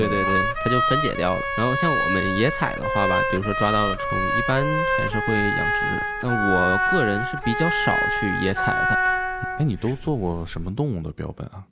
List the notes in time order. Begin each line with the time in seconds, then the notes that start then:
0.00 C#5
0.55 D#5
1.14 C#5
2.81 C5
3.41 D#5
3.97 C#5
4.54 C5
5.11 G#4
6.26 F#4
7.42 G#4
8.54 F#4